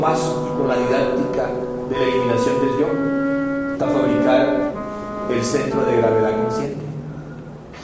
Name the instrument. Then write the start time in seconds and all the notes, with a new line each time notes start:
bassoon
0.00 B2
1.92 B3
2.83 C#4
3.82 D4
4.73 G#3
5.69 A3